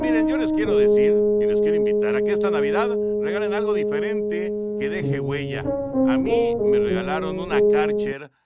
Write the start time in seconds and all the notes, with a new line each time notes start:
0.00 D#4
0.64 G#3
5.01 C#3
5.64 C#4
5.93 C4
6.27 A#3
6.58 G#3
6.87 F#3
7.49 G#3